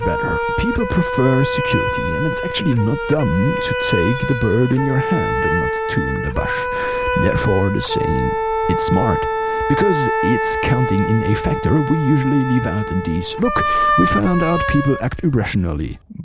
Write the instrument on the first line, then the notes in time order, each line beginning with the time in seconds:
oboe
0.00 A#4
0.78 B4
2.76 A#4
3.17 B4
4.76 A4
6.34 B4
7.88 A4
13.44 D5
14.23 C#5